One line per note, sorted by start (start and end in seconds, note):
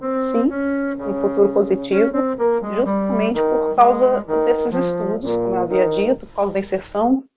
0.00 0.47 C4
0.49 0.96 C#4
0.98 1.90 C#3
1.90 2.12 C#4
2.12 2.36 C4
2.38 2.61 A#3
2.61 2.84 G#3
2.84 3.31 G3
3.33 3.76 D#3
3.76 4.23 G#3
4.27 4.71 D#3
4.71 5.18 F3
5.23 5.68 A#2
5.68 6.16 D#3